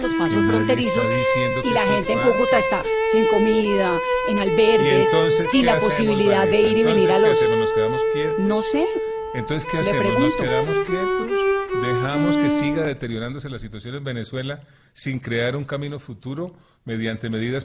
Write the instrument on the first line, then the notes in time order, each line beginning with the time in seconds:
violin
0.01 E4
0.82 C5
1.62 B4
2.04 C5
2.82 A4
3.64 B4
4.44 A4
5.44 B4
5.52 C#5
5.64 B4
6.05 A4
9.64 B4
10.46 A4
10.66 G4
10.87 F#4
11.28 G4
11.68 F#4
12.11 D4